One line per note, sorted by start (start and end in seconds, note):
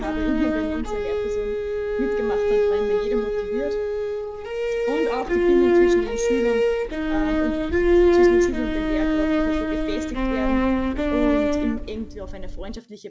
0.00 0.81 D#4
0.84 4.45 G#4
4.45 5.26 A#4
5.28 6.06 F4
6.06 6.87 A#4
6.90 7.71 D#4
7.71 8.52 F4
8.52 10.14 D#4
10.14 10.95 C4
10.96 11.77 D4